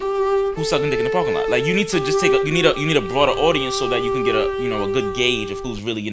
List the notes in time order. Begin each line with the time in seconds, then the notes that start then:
0.00 G4
0.55 A4
1.92 G4
2.47 F#4
2.73 G4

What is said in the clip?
who's sucking dick in the parking lot. Like you need to just take a you need a you need a broader audience so that you can get a you know a good gauge of who's really in